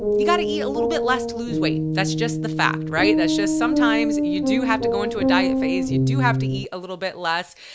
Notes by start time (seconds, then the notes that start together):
0.00 G#3
0.74 A#3
1.47 D#3
2.98 D#4
3.70 D4
4.42 C4
4.80 A#3
5.20 C4
5.89 C3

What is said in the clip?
you got to eat a little bit less to lose weight. That's just the fact, right? That's just sometimes you do have to go into a diet phase. You do have to eat a little bit less.